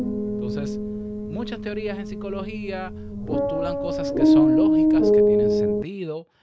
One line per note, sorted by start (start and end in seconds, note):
0.00 3.31 G#3
3.31 4.15 C#4
4.19 4.99 D#4
4.99 5.83 G#3